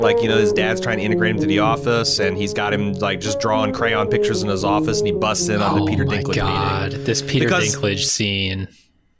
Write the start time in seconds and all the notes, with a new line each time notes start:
0.00 A#3
0.27 G#3
0.56 F#3
1.07 F3
1.36 D#3
1.63 C#3
2.17 G#3
2.70 C#3
3.25 C#4
3.50 C4
3.79 A#3
4.04 G#3
4.32 F#3
4.60 D#3
4.90 G#3
5.13 F#3
5.39 F3
5.66 D#3
5.96 C#3